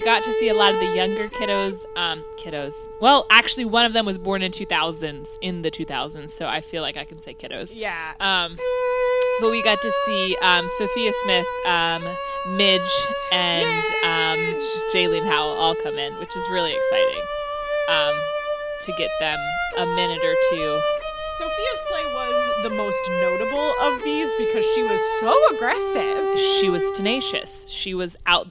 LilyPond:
\new Staff \with { instrumentName = "violin" } { \time 4/4 \tempo 4 = 70 a'4. b'8 a'2~ | a'1~ | a'2 b'4 cis''4 | b'2 cis''2 |
a'2. ais'8 c''8 | d''2 dis''8 f''8 ais'8 c''8 | d''8 dis''4 d''4 c''4 b'8 | a'2 g'2 | }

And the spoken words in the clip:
got to see a lot of the younger kiddos. Um, kiddos. Well, actually, one of them was born in 2000s, in the 2000s. So I feel like I can say kiddos. Yeah. Um, but we got to see um, Sophia Smith, um, Midge, and um, Jaelin Howell all come in, which is really exciting um, to get them a minute or two. Sophia's play was the most notable of these because she was so aggressive. She was tenacious. She was out